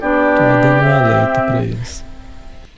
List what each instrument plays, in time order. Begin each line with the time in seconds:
0.00 bassoon B3, clarinet D4, oboe G4, flute D5
0.80 bassoon C4, clarinet C4, flute E5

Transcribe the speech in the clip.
Estava dando um alerta para eles.